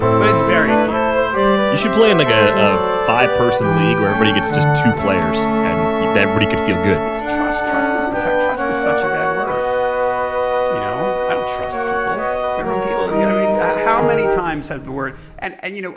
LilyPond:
<<
  \new Staff \with { instrumentName = "clarinet" } { \time 4/4 \tempo 4 = 133 a'4. b'8 c''4 d''4 | e''2 d''2 | g''2 fis''4 e''4~ | e''1 |
fis''2 g''4 fis''4~ | fis''4 dis''2.~ | dis''2 fis''4 dis''4 | cis''4 dis''4 b'4 ais'4 | }
  \new Staff \with { instrumentName = "flute" } { \time 4/4 e'2 a'8 c''4 b'8 | c''2. b'4~ | b'4 a'2.~ | a'1~ |
a'2 b'4 cis''8 d''8 | cis''4 b'2.~ | b'2 cis''4. b'8 | ais'2~ ais'8 gis'4 g'8 | }
  \new Staff \with { instrumentName = "trombone" } { \time 4/4 c'4. d'8 e'4 g'4~ | g'4 a'2 g'8 fis'8 | g'4 cis'4 d'4 cis'4~ | cis'1 |
d'2. cis'4 | fis'1~ | fis'1~ | fis'4 dis'2. | }
  \new Staff \with { instrumentName = "double bass" } { \time 4/4 a,4 a2 g4 | c'8 b8 a8 g8 fis4 b4 | e4 a4 d4 a4~ | a1 |
d'4 cis'4 b4 ais4~ | ais4 b2.~ | b2 ais4 b4 | fis4 g4 gis4 dis4 | }
>>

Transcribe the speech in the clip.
but it's very few. You should play in like a, a five person league where everybody gets just two players and right. everybody could feel good. It's trust. Trust is a ter- trust is such a bad word. You know, I don't trust people. Remember when people? I mean, uh, how many times has the word and and you know?